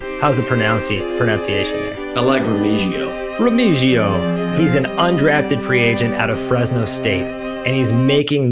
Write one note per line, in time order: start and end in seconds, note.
0.00 1.92 C4
0.00 0.95 D#4
0.00 0.96 G4
0.00 0.96 C5
0.95 1.43 F4
0.95 1.93 G#4
0.95 2.41 D5
1.45 1.94 D#4
1.94 2.91 B3
1.94 2.90 D4
1.94 3.87 G4
2.43 3.87 D#5
2.90 5.80 C4
2.90 3.88 C4
3.87 4.83 F3
3.87 4.85 G#4
3.87 4.35 D5
4.35 4.59 D#5
4.59 4.81 F5
4.81 6.28 G3
4.81 8.21 G4
4.81 5.30 D#5
5.31 6.27 D5
5.80 6.28 B3
6.29 7.27 C3
6.29 8.21 C4
6.29 8.21 D#5
7.28 8.21 C4